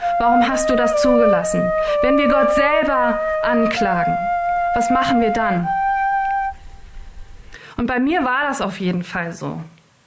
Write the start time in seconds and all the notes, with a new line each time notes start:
0.00 F5
0.48 D#5
0.93 D5
1.40 D#5
1.87 D5
2.80 D#5
3.75 F5
5.61 G5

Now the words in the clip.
warum hast du das zugelassen? Wenn wir Gott selber anklagen, was machen wir dann? Und bei mir war das auf jeden Fall so.